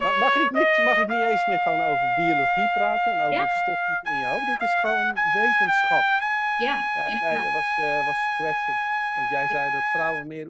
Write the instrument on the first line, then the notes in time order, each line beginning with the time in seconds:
trumpet
0.00 C#5
0.54 D#5
1.09 F5
4.04 G#5
4.59 F5
4.85 F#5
5.15 G#5
5.67 G5
6.20 G#5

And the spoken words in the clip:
"Ma- mag ik, niks, mag ik niet eens meer gewoon over biologie praten en over Ja. stofjes in je hoofd? Dit is gewoon wetenschap. Ja, Ja, nee, dat was, eh, was kwetsend. Want jij zei dat vrouwen meer